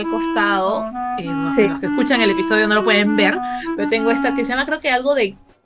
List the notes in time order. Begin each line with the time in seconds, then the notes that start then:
0.00 E4
0.62 A3
0.91 B3
1.23 C#4
1.80 D4
2.13 E4
2.73 F#4
3.02 D4
3.32 B3
3.62 E4
3.76 D4
3.92 C#4